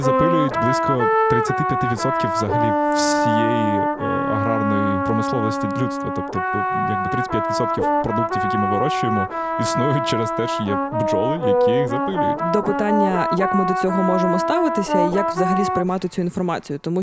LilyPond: \new Staff \with { instrumentName = "trombone" } { \time 4/4 \tempo 4 = 121 c'4 e'4 a'4 fis'4 | e'4 d'2. | cis'1~ | cis'8. fis'2 e'4 d'16~ |
d'16 e'8 fis'2 e'4~ e'16~ | e'4. cis'8 dis'4 b4 | cis'8 d'8 e'8 cis'8 d'8 e'8 fis'4 | e'2 d'8 e'8 fis'4 | }